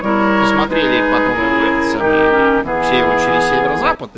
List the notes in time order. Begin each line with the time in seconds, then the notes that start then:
0.00 G3 E4 A#4 C#5
0.68 G#3 D#4 G#4 B4
1.33 C#3 E4 A#4
1.98 D#3 D#4 G4
2.30 C#4
2.63 E3 B3 G#4